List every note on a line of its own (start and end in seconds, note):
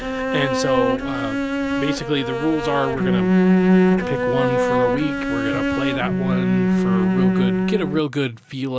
0.00 1.00 C4
1.00 1.97 C#4
1.97 2.97 A#3
2.98 3.98 F#3
4.00 4.98 B3
4.98 5.98 C#4
6.00 8.00 F#3